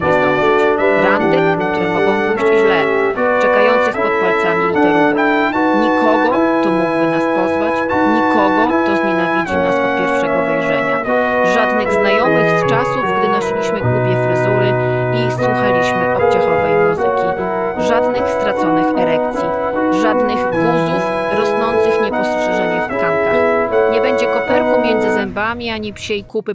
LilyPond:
<<
  \new Staff \with { instrumentName = "trumpet" } { \time 4/4 \tempo 4 = 76 d''4 e''8 fis''16 g''16 fis''4 e''4 | d''4 e''4 fis''8 g''8 a''4 | gis''2 a''4 gis''4 | fis''4 e''4 dis''4 e''8 dis''8 |
cis''4 b'2~ b'8 dis''8~ | dis''8 f''4 fis''2~ fis''8~ | fis''2 gis''2 | fis''4 e''4 fis''2 | }
  \new Staff \with { instrumentName = "horn" } { \time 4/4 fis'4 b'8 g'8 a'4. g'8 | b'4 a'2 b'4~ | b'1 | cis''2 b'2~ |
b'8 ais'4 fis'2 b'8~ | b'4. cis''8 ais'8 b'4.~ | b'1~ | b'8 a'8 gis'4 cis''4 b'8 a'8 | }
  \new Staff \with { instrumentName = "trombone" } { \time 4/4 d'2. cis'4 | fis'4 e'4 d'8 e'8 fis'4 | e'2 fis'4 e'4 | cis'2 fis'4 e'8 gis'8~ |
gis'8 fis'8 e'8 dis'2 fis'8~ | fis'8 gis'4 fis'8 e'8 dis'8 e'8 fis'8 | dis'8 e'8 fis'4 e'2 | dis'4 e'2 dis'4 | }
  \new Staff \with { instrumentName = "tuba" } { \time 4/4 b8 a8 g8 e8 fis8 g8 a4 | b4 cis'4 d'4 dis'4 | e'2 dis'4 e'4 | ais2 b4 gis8 e8 |
cis8 fis4 b,2 b8~ | b8 ais8 gis8 ais8 fis8 b8 cis'8 dis'8 | b8 cis'8 dis'8 b8 e8 fis8 gis8 a8 | b4 cis'8 b8 a4 b4 | }
>>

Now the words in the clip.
nie zdążyć. Randek, które mogą pójść źle, czekających pod palcami literówek. Nikogo, kto mógłby nas pozwać, nikogo, kto znienawidzi nas od pierwszego wejrzenia. Żadnych znajomych z czasów, gdy nosiliśmy głupie fryzury i słuchaliśmy obciachowej muzyki. żadnych straconych erekcji, żadnych guzów rosnących niepostrzeżenie w tkankach. Nie będzie koperku między zębami ani psiej kupy